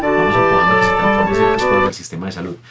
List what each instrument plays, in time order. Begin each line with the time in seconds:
0.00 bassoon D3, clarinet F#4, oboe D5, flute A5
0.31 bassoon E3, clarinet G4
0.65 bassoon F#3, clarinet A4
1.00 bassoon G3
1.25 bassoon A3, clarinet G4, oboe C#5
1.56 bassoon B3, clarinet F#4, oboe D5